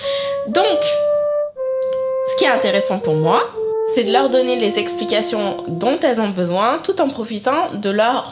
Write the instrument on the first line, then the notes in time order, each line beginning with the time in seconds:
horn
0.00 C#5
0.52 D5
1.55 C5
3.00 A#4
3.53 A4
4.03 G4
4.28 F4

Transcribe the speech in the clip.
Donc, ce qui est intéressant pour moi, c'est de leur donner les explications dont elles ont besoin tout en profitant de leur